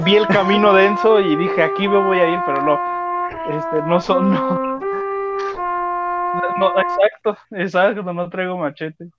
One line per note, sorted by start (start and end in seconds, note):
0.00 0.37 E4
0.37 1.08 F4
1.08 1.82 G4
1.85 3.32 F4
3.32 4.06 E4
4.06 4.80 C4
4.80 5.54 G4
5.56 7.01 F4